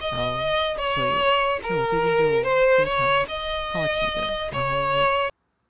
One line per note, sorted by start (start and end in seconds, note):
0.00 0.77 D#5
0.77 1.60 C#5
1.63 2.43 A#4
2.43 2.84 C5
2.84 3.25 C#5
3.28 4.51 D#5
4.52 5.30 C#5